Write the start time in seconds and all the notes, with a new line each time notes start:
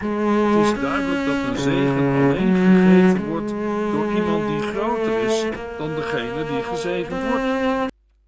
0.01 G#3
0.75 C#4
1.57 C#3
2.37 F#3
3.17 G#3
4.73 A3
5.55 A#3
7.11 C4